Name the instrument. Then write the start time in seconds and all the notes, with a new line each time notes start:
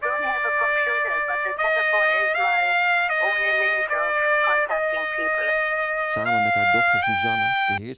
trumpet
0.01 D5
1.57 D#5
2.34 F5
3.09 D#5
3.89 D5
4.69 D#5
6.25 F5
7.02 G5